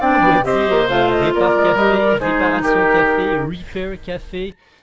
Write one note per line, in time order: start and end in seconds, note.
0.00 0.20 C4
0.00 0.42 D4
0.00 0.44 D5
0.00 0.44 G5
0.20 0.42 B3
0.42 0.66 C4
0.42 0.86 G4
0.42 1.34 C5
0.42 0.88 D#5
0.69 0.89 A#3
0.89 1.33 A3
0.89 1.76 F4
0.89 1.10 F5
1.10 1.32 D#5
1.34 1.55 A#3
1.34 2.20 A#4
1.34 1.76 D5
1.55 1.74 G#3
1.74 2.18 G3
1.74 1.99 G4
1.74 1.96 D#5
1.96 2.21 A#4
1.96 2.18 D5
2.18 2.61 G#3
2.18 3.52 D#4
2.18 2.62 G#4
2.18 2.63 C5
2.61 3.49 D#3
2.61 3.50 G4
2.61 3.52 A#4